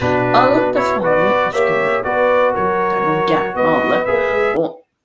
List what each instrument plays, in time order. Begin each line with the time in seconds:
0.00 tuba B2, trombone D4, horn F#4, trumpet B4
0.51 tuba B3
0.74 trombone E4, trumpet C#5
1.01 trombone F#4, horn B4, trumpet D5
1.52 tuba A#3, trombone G4, horn C#5, trumpet E5
2.03 tuba B3, trombone F#4, horn B4, trumpet D5
2.52 tuba F#3, horn A#4, trumpet C#5
3.54 tuba B3, horn B4, trumpet D#5
4.05 tuba A#3, trombone G#4, trumpet E5
4.30 tuba G#3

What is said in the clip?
Alt er farlig og skummelt. Det er noe gærent med alle, og